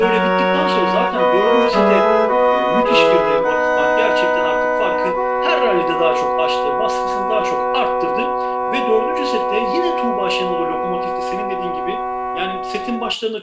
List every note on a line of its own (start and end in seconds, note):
0.00 1.11 F#3
0.00 1.72 F#4
0.00 1.12 A#4
0.00 1.14 C#5
1.11 1.40 B3
1.11 13.13 B4
1.11 1.71 D#5
1.44 1.72 A#3
1.71 2.01 G3
1.71 2.28 G#4
1.71 2.28 E5
2.02 2.28 A3
2.28 2.86 B3
2.28 2.84 F#4
2.28 2.86 D#5
2.84 3.43 E3
2.84 3.41 G#4
2.84 3.42 E5
3.41 13.13 B3
3.41 5.13 D#4
3.41 5.14 F#5
5.14 13.13 F#4
5.14 13.13 D#5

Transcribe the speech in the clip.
öyle bittikten sonra zaten dördüncü sete e, müthiş girdi Vakıfbank. Gerçekten artık farkı her rallide daha çok açtı. Baskısını daha çok arttırdı. Ve dördüncü sette yine Tuğba Şenoğlu lokomotifti senin dediğin gibi. Yani setin başlarında